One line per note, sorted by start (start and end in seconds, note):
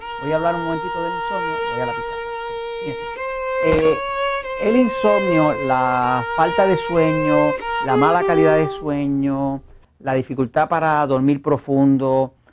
0.00 3.16 A#4
3.16 3.79 C5
3.80 4.43 C#5
4.43 6.01 C5
6.01 6.95 A#4
6.95 7.58 C5
7.60 7.88 A#4
7.88 8.18 G#4
8.18 8.82 G4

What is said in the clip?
Voy a hablar un momentito del insomnio, voy a la pizarra. fíjense. Eh, el insomnio, la falta de sueño, la mala calidad de sueño, la dificultad para dormir profundo,